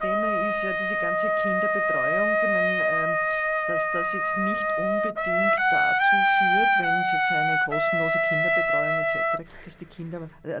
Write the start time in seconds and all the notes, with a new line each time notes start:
0.00 D#5
5.15 E5
5.57 F#5
6.00 G5
6.82 F#5
7.71 E5